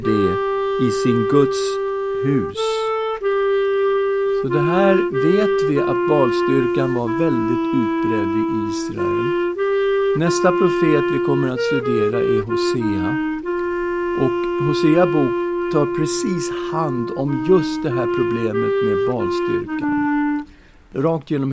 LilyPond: \new Staff \with { instrumentName = "clarinet" } { \time 4/4 \tempo 4 = 94 g'1 | a'4 g'2 f'4 | g'4 f'2 e'4~ | e'2 f'4 g'4 |
f'2 ais'8 gis'8 g'8 f'8 | dis'4 f'2.~ | f'2. dis'4 | f'4 g'4 f'8. dis'16 d'4 | }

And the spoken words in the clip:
det i sin Guds hus. Så det här vet vi att balstyrkan var väldigt utbredd i Israel. Nästa profet vi kommer att studera är Hosea. Och Hosea bok tar precis hand om just det här problemet med balstyrkan. Rakt genom